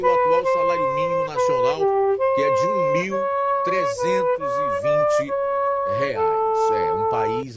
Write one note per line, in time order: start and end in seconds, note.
0.01 0.42 B4
0.42 1.30 C5
1.34 1.75 B4
1.75 2.17 G4
2.17 3.05 C5
3.08 3.95 C#5
3.95 4.37 B4
4.37 4.80 C#5
4.80 5.24 D5
5.25 6.12 C#5
6.12 7.43 A4